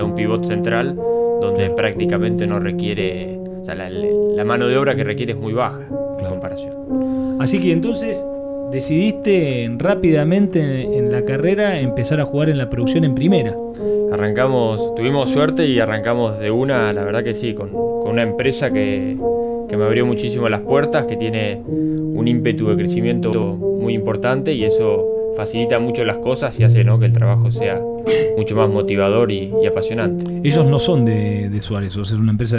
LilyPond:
\new Staff \with { instrumentName = "tuba" } { \time 4/4 \tempo 4 = 61 f4 ais4 f4 fis4 | gis4 cis4 cis'4 c'4 | cis'2 fis4 gis4 | cis'4 c'8 ais8 gis4 ais8 c'8 |
cis'4 gis4 ais4 c'8 ais8 | gis4 ais4 dis4 f4 | g4 a4 ais4 ais,4 | ais8 a8 g4 a8 f8 ais4 | }